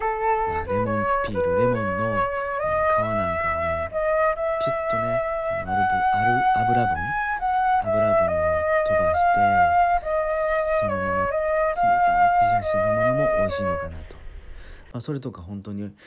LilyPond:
\new Staff \with { instrumentName = "flute" } { \time 4/4 \tempo 4 = 138 a'4. b'8 cis''4 b'4 | cis''2 dis''4 e''4~ | e''4 dis''4 e''2~ | e''4 fis''2. |
gis''4 fis''4 e''4 dis''4~ | dis''4 f''2 dis''4~ | dis''4 cis''4 dis''4 f''4~ | f''4 dis''2 cis''4 | }